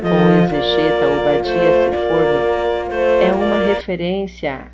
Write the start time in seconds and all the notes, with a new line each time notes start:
0.00 F3 F4 A4 D#5
0.50 A#3 A#4 D5
1.44 A3 C5
1.91 A#3 A#4 D5
2.88 A3 C5
3.33 A#3 A#4 D5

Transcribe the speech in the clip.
com o exegeta Obadia Seforno, é uma referência